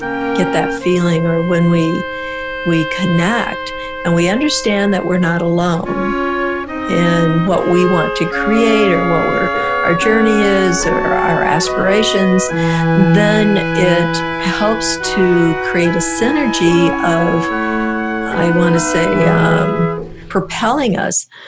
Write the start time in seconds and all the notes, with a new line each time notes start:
0.00 A#3 C#4 A#4 G5
0.80 G#3 D#4 C5 G#5
5.82 C#4 F4 C#5
6.65 C4 D#4 D#5
7.48 G#3 G#4 C5
8.30 C#4 C#5 F5
9.57 B3
9.99 A#3 C#4 F#5
10.40 G#3
10.82 F#3 F#4 A5
11.64 B3 B4 D#5
12.48 E3 E4 G#5
14.17 E4
14.99 D#4 F#4 F#5
15.78 E4 G#5
16.22 D#4
16.67 C#4 C#5
17.09 B3
17.49 A3 F#5
18.32 B3 D#4 B4
18.73 E5
19.14 E3 G#4